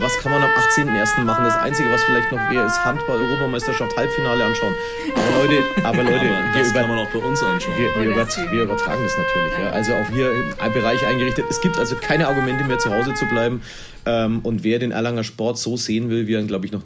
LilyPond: \new Staff \with { instrumentName = "oboe" } { \time 4/4 \tempo 4 = 142 b'8 a'4. gis'4 e'4 | a'4. g'8 f'4 ais'4~ | ais'8 a'8 ais'2. | c''2 gis'2~ |
gis'4 ais'4 c''4 cis''8 dis''16 f''16 | dis''8 ais'8 c''2 gis'4 | cis''4 c''2 ais'4~ | ais'8 gis'8 g'8 gis'8 ais'8 g'8 gis'4 | }